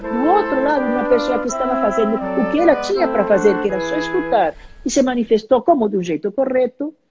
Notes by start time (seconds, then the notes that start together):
0.00 A3 E4 A4 C5
0.71 B3 D4 G4 D5
1.09 F4
1.47 C4 E4 E5
2.19 F#3 A4 D5
2.56 G#3 B3 B4
2.92 A3 C4 E4 C5
3.30 D4 F#4
3.66 E3 E4 G#4 B4